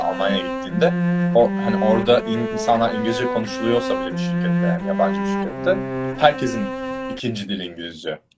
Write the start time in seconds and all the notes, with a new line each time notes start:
0.00 C4
0.70 F3
1.41 G3
2.06 A3
2.76 B3
3.46 C4
4.11 F3
4.80 G3
5.49 C3
6.15 C4